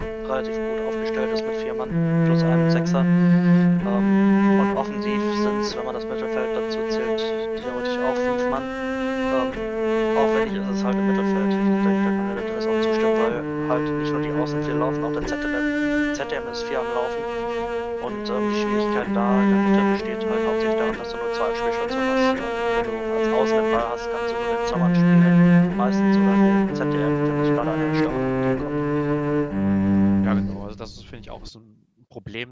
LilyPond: \new Staff \with { instrumentName = "cello" } { \time 4/4 \tempo 4 = 63 a2 e4 f4 | g4 gis4 a2 | b4 c'4 a4 g4~ | g4 a4 d2 |
d'4 ais2 gis4 | g4 a4 ais4 c'8 ais8 | a4 ais4 f4 g4 | d4 dis8 c8 d4 g,4 | }